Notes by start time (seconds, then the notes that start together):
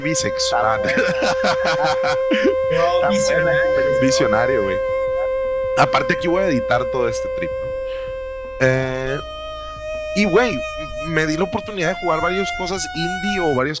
0.00 C5
9.06 D#5
11.80 F5
12.74 F#5